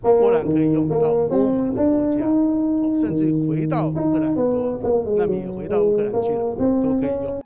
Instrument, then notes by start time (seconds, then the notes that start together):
tuba
0.04 A#3
0.44 D#3
0.89 A#3
1.30 C4
1.76 D4
2.19 D#4
3.07 D#3
3.95 D#4
4.36 B3
4.83 A#3
5.05 G#3
5.26 F#3
5.68 G#3
6.13 A#3
6.58 C4
7.02 C#4